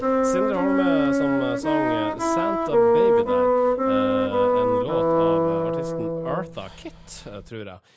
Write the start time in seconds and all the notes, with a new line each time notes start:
0.00 C4
0.54 C#4
1.62 D#4
2.18 E4
2.71 A#3
3.24 B3
3.76 C4
4.30 B3
4.86 E3